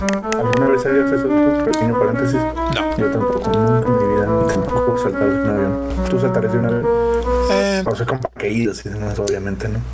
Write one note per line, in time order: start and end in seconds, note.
0.00 0.21 G3
0.22 0.41 A3
0.41 0.84 B3
0.85 1.27 C#4
1.27 1.68 D4
1.68 1.90 D#4
1.91 2.12 B3
2.12 2.32 C#4
2.32 2.53 D#4
2.54 2.75 E4
2.77 2.98 D#4
2.99 3.18 C#4
3.18 3.39 B3
3.42 3.83 A3
3.83 4.24 B3
4.24 4.66 E3
4.68 5.10 B3
5.11 5.52 C#4
5.52 5.95 C#3
5.96 6.81 F#3
6.81 7.23 A#3
7.23 7.63 B3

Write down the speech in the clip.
¿Alguna vez harías eso? Pequeño paréntesis. No. Yo tampoco, nunca en mi vida, ni tampoco saltar de un avión. ¿Tú saltarías de un avión? Eh, o sea, con paracaídas y demás, obviamente, ¿no?